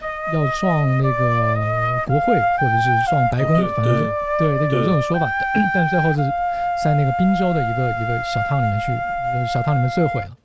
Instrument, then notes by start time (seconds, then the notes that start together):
flute
0.00 D#5
1.03 D5
1.54 D#5
2.08 F5
2.57 G5
3.06 F5
3.36 D#5
3.62 D5
5.13 G5
6.16 F5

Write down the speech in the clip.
要撞那个国会或者是撞白宫，反正对有这种说法，但最后是在那个宾州的一个一个小趟里面去，小趟里面坠毁了。